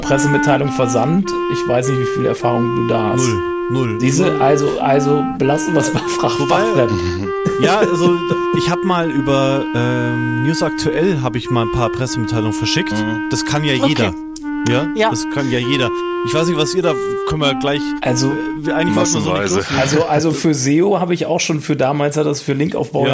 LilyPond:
\new Staff \with { instrumentName = "clarinet" } { \time 4/4 \tempo 4 = 100 d'4 c'4 f'4 g'4 | f'2. g'4 | c'4 dis'4 f'2 | g'4 f'2 dis'4~ |
dis'2. f'4 | dis'1 | d'4 dis'4 f'2 | g'4 c'8 d'8 dis'4 d'4 | }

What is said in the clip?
Pressemitteilung Versand, ich weiß nicht, wie viel Erfahrung du da hast. null, null. Diese, null. also, also belassen wir es bei Fach, Wobei-. Ja, also ich habe mal über ähm, News Aktuell habe ich mal ein paar Pressemitteilungen verschickt. Mhm. Das kann ja Okay. jeder. Ja, Ja. das kann ja jeder. Ich weiß nicht, was ihr da können wir gleich. Also äh, eigentlich wollten wir so. Also also für SEO habe ich auch schon für damals hat das für Linkaufbau ja,